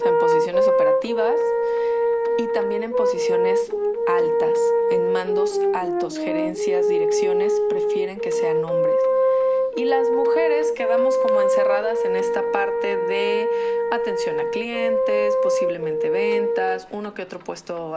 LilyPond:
\new Staff \with { instrumentName = "horn" } { \time 4/4 \tempo 4 = 114 ais'4 c''4 ais'2~ | ais'4. b'8 ais'4 gis'8 ais'8~ | ais'2 gis'8 g'8 f'8 dis'8~ | dis'8 gis'2. ais'8~ |
ais'8 c''2 ais'4.~ | ais'8 c''2 ais'4.~ | ais'1 | c''2 ais'2 | }